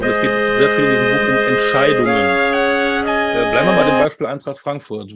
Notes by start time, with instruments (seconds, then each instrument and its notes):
0.00 cello G#3, clarinet G#4 C5, trumpet D#5
2.02 cello C#4, clarinet C#5, trumpet F5
2.53 trumpet F#5
3.03 clarinet D#5, trumpet G#5
3.56 cello C4